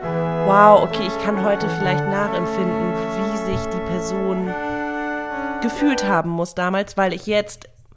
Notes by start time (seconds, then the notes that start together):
0.00 E3 B3 G#4 E5
0.89 A3 C#4 A4
1.10 G#3
1.35 F#3 F#5
1.60 E3
1.79 D3 D4
2.21 A3 C#4 E5
4.43 D4 F#5
5.30 C#4
5.77 B3 B4 G5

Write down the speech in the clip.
wow, okay, ich kann heute vielleicht nachempfinden, wie sich die Person gefühlt haben muss damals, weil ich jetzt